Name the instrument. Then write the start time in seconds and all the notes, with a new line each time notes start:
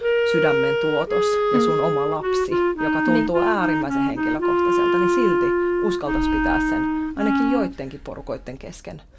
clarinet
0.00 A#4
1.07 G#4
2.19 F#4
2.48 F4
2.74 D#4
3.31 F4
3.56 D#4
3.85 C#4
4.13 D#4
4.38 F4
6.03 D#4
7.14 C#4